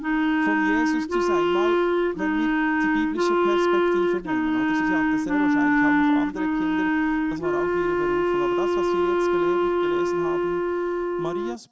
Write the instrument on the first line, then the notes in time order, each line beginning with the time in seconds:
clarinet
0.00 D#4
1.09 F4
2.15 D#4
3.14 F4
4.24 D#4
5.26 D4
6.33 D#4
7.39 F4